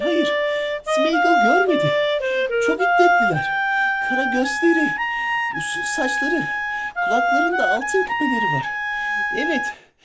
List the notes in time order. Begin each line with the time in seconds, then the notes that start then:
0.00 D5
0.86 D#5
1.11 F5
1.67 D5
2.20 C5
2.49 A#4
2.78 F5
3.33 G5
4.43 G#5
4.97 A#5
5.53 G#5
6.95 F5
7.50 F#5
7.79 G#5
8.07 A#5
8.63 G#5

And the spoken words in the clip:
Hayır. Smeagol görmedi. Çok iddetliler. Kara gözleri, uzun saçları, kulaklarında altın küpeleri var. Evet,